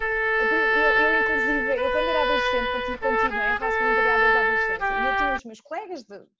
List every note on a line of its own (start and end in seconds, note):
0.00 1.76 A4
1.76 2.96 B4
3.01 3.29 A4
3.29 3.59 G#4
3.61 4.79 A4
4.79 5.39 G4